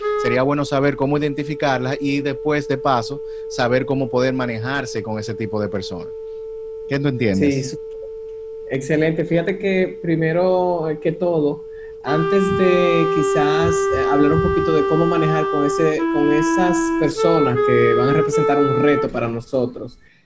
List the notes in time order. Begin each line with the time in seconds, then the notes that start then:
0.00 G#4
0.37 A4
12.05 G4
15.95 E4
17.15 A4
17.53 G#4
18.30 A4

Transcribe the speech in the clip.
sería bueno saber cómo identificarlas y después de paso saber cómo poder manejarse con ese tipo de personas. ¿Qué tú entiendes? Sí, Excelente. Fíjate que primero que todo, antes de quizás eh, hablar un poquito de cómo manejar con, ese, con esas personas que van a representar un reto para nosotros,